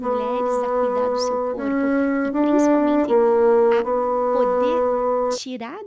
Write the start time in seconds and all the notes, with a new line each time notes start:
0.02 B3
1.56 C#4
2.32 D4
3.08 A#3
3.83 B3